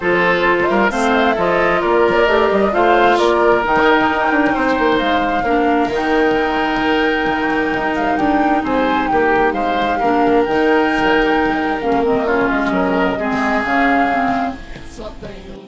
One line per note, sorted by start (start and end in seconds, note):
0.00 0.69 F3
0.00 0.90 F4
0.00 0.68 A4
0.00 0.90 C5
0.69 0.91 G3
0.69 0.91 A#4
0.90 1.36 A3
0.90 1.36 C4
0.90 1.35 C5
0.90 1.35 F5
1.35 1.82 F3
1.35 2.27 F4
1.35 1.80 A4
1.35 1.81 D#5
1.80 2.27 A#3
1.80 2.71 A#4
1.80 2.49 D5
2.27 2.49 A3
2.27 2.72 G4
2.50 2.73 G3
2.50 2.73 D#5
2.72 3.18 A3
2.72 3.62 F4
2.72 3.18 C5
2.72 3.17 F5
3.17 3.65 A#3
3.17 4.54 A#4
3.17 3.63 D5
3.62 4.11 D#3
3.62 5.44 D#4
3.62 4.98 G5
4.12 4.31 D#4
4.31 4.54 D4
4.54 4.78 C4
4.54 5.44 C5
4.78 5.00 A#3
4.98 5.43 G#3
4.98 5.89 F5
5.43 5.88 A#3
5.43 5.90 D4
5.43 8.62 A#4
5.88 7.70 D#3
5.88 10.01 D#4
5.95 7.95 G5
7.73 8.17 D#4
7.95 8.16 F5
8.16 8.63 D4
8.16 8.62 G5
8.63 9.08 C4
8.63 9.09 C5
8.63 9.07 G#5
9.07 9.53 A#3
9.07 9.53 G4
9.07 9.52 G5
9.52 9.98 G#3
9.52 9.99 C5
9.52 10.43 F5
9.99 10.45 A#3
9.99 10.47 D4
9.99 12.25 A#4
10.45 11.81 D#3
10.45 11.81 D#4
10.45 11.81 G5
11.81 12.50 A#3
11.81 12.02 C#4
11.81 12.04 F5
12.02 12.25 C4
12.02 12.27 D#5
12.25 13.18 C#4
12.25 12.71 F4
12.25 12.50 C#5
12.51 12.71 G#3
12.51 13.63 D#5
12.71 13.16 F#3
12.71 13.18 A#4
13.18 13.64 G#3
13.18 13.63 C4
13.18 14.55 G#4
13.63 14.56 C#3
13.63 14.09 C#4
13.63 14.54 F5
14.10 14.56 C4